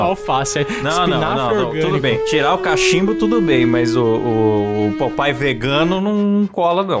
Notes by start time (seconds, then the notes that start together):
0.00 G#4
2.02 A4
2.56 F#4
3.05 E4
4.04 D#4
5.71 E4